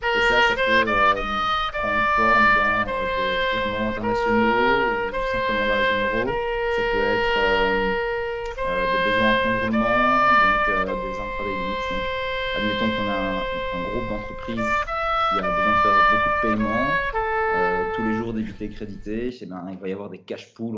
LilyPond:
\new Staff \with { instrumentName = "oboe" } { \time 4/4 \tempo 4 = 105 ais'4 c''8 d''8 dis''4 d''4~ | d''4 c''2 ais'4~ | ais'4 c''2 ais'4~ | ais'2. c''4~ |
c''4 d''2 c''4~ | c''1~ | c''4. d''8 e''4 d''4~ | d''4 cis''4 a'2 | }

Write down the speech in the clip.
Et ça, ça peut euh, prendre forme dans euh, des virements internationaux ou juste simplement dans la zone euro. Ça peut être des besoins en fonds de roulement, donc des intraday limits. Donc, admettons qu'on a un, groupe d'entreprises qui a besoin de faire beaucoup de paiements, euh, tous les jours débité, crédité, eh ben, il va y avoir des cash pools,